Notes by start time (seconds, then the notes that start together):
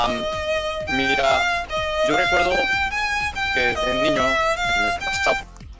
0.04 D#5
0.86 G5
1.23 F5
1.69 D#5
2.10 F5
2.50 G5
2.91 G#5
3.35 G5
3.75 D#5
4.16 E5
4.56 F5
5.00 G5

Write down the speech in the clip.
mira, yo recuerdo que de niño, en el pasado,